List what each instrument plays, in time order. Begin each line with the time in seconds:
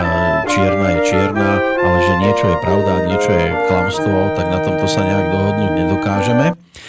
0.00 tuba C#4, trombone E4, horn E5, trumpet A5
0.44 tuba D4, trombone F4, horn D5, trumpet F5
0.67 trombone G4
0.93 trombone A#4
1.12 trombone A4
1.33 tuba E4, trombone G4, horn C5, trumpet G5
1.75 trombone F4, tuba F4, trumpet A5
2.19 tuba A#3, horn D5, trumpet A#5
2.62 tuba G3, trombone D#4, horn A#4
3.07 tuba G#3, horn C5, trumpet F5
3.48 tuba A#3, trombone D4, horn A#4
3.92 tuba D#3, trombone D#4, trumpet G5
5.65 tuba D#4
6.12 tuba B3, trombone D4, horn D5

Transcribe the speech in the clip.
čierna je čierna, ale že niečo je pravda a niečo je klamstvo, tak na tomto sa nejak dohodnúť nedokážeme.